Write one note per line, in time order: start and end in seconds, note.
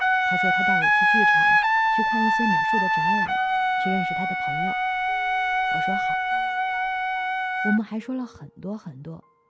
0.00 0.81 F#5
0.81 1.63 G#5
1.63 3.27 A5
3.28 7.78 F#5